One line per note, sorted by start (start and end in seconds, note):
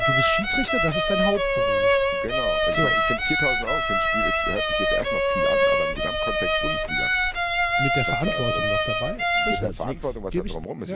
0.00 0.43 E5
0.43 0.66 F#5
0.67 0.90 E5
0.91 1.36 D#5
1.36 2.28 C#5
2.28 2.74 D#5
2.74 3.18 E5
3.18 3.63 F#5
3.66 4.55 E5
4.55 5.01 D#5
5.03 5.95 C#5
5.95 6.87 D#5
6.87 7.33 F#5
7.34 8.23 F5
8.23 9.15 D#5
9.18 9.64 F5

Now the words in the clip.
Du bist Schiedsrichter, das ist dein Hauptberuf. Genau. So. Ich meine, ich finde 4000 Euro für ein Spiel, es hört sich jetzt erstmal viel an, aber im Gesamtkontext Bundesliga, Mit der da Verantwortung drum- noch dabei. mit der Verantwortung, was Geb da drumherum ist, ja.